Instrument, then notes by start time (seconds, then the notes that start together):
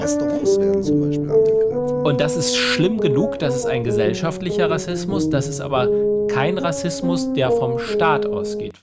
tuba
0.00 D4
0.43 G3
0.84 D3
1.29 A3
1.70 B3
2.97 G#3
3.17 C#4
3.43 B3
3.62 A#3
3.86 G#3
4.03 F#3
4.48 G#3
4.68 F#3
4.87 F3
5.10 D#3
5.31 C#3
5.75 G#3
6.59 C#4
7.01 C4
7.45 A#3
7.86 G#3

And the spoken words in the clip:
Restaurants werden zum Beispiel angegriffen. Und das ist schlimm genug, das ist ein gesellschaftlicher Rassismus, das ist aber kein Rassismus, der vom Staat ausgeht.